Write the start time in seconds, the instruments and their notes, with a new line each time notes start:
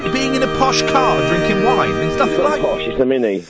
0.00 cello D#3, viola A#3, violin G4 D#5